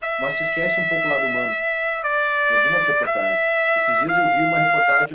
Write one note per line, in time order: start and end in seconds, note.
0.01 2.03 E5
2.03 3.05 D5
3.06 4.07 E5
4.07 5.06 F5